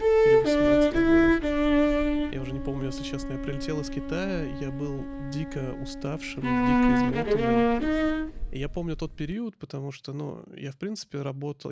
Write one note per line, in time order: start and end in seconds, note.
0.00 0.45 A4
0.45 0.91 D4
0.94 1.41 E4
1.41 2.33 D4
2.33 6.42 C#4
6.42 7.12 B3
7.13 7.25 A#3
7.25 7.37 G#3
7.37 7.80 A#3
7.80 8.27 D#4